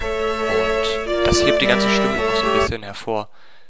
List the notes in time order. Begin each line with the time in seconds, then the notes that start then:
0.00 A3 A4 C#5 E5
1.06 A#3 F4 D5
1.37 A3
1.60 G3 A#4 E5
2.16 A3 A4 C#5
2.43 G4